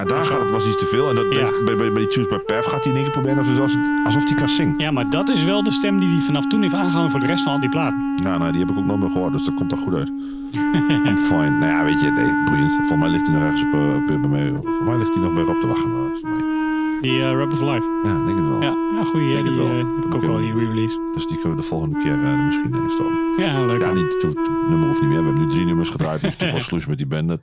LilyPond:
\new Staff \with { instrumentName = "clarinet" } { \time 4/4 \tempo 4 = 74 g'2. a'4 | d'2 cis'2~ | cis'1~ | cis'4 d'2.~ |
d'2 e'2 | dis'4 e'2.~ | e'2. d'4 | e'4 fis'4 e'2 | }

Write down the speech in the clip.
Ja, daar gaat het was iets te veel. En dat Ja. bij, bij, bij die Choose My Path gaat hij in één keer proberen alsof, alsof, alsof hij kan zingen. Ja, maar dat is wel de stem die hij vanaf toen heeft aangehouden voor de rest van al die platen. Nou, nou, die heb ik ook nog meer gehoord, dus dat komt er goed uit. I'm fine. Nou ja, weet je, nee, boeiend. Volgens mij ligt hij nog ergens op, eh, op, bij mij. Voor mij ligt hij nog bij Rob te wachten, eh, voor mij. Die eh Rap of Life. Ja, denk het wel. Ja, ja goeie. het Die wel. eh, heb ik ook wel, die re-release. Dus die kunnen we de volgende keer eh, er misschien in stoppen. Ja, leuk Ja, man. niet, het, hoeft- het nummer hoeft niet meer. We hebben nu drie nummers gedraaid, dus toen was sloes met die band.